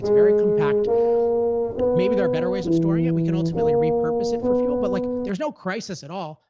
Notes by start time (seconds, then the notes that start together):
0.02 G#3
0.86 A#3
1.76 B3
2.64 E3
3.55 A#3
4.42 B3